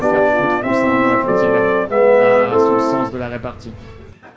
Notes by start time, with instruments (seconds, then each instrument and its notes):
0.00 tuba B3, trombone D4, horn G4, trumpet D5
0.32 horn F4
0.62 trombone C4, tuba C4, horn E4, trumpet E5
1.25 tuba F#3, horn A4, trumpet D5
1.88 tuba G#3, trombone B3, horn B4, trumpet E5
2.49 tuba A3, trombone C4, horn E4, trumpet A4